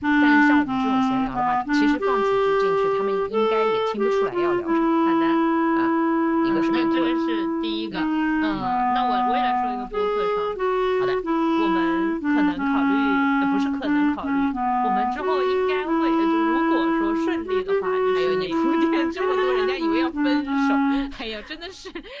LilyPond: \new Staff \with { instrumentName = "clarinet" } { \time 4/4 \tempo 4 = 91 d'4 c'4 b8 d'8 g'4~ | g'4 a'4 g'8 f'8 e'4~ | e'1 | dis'4 b2 gis'4 |
fis'4 e'4. d'8 cis'4~ | cis'4 d'8 cis'8 b4 fis'4 | e'2~ e'8 fis'16 g'16 fis'4 | e'4 fis'4 e'8 d'8 cis'4 | }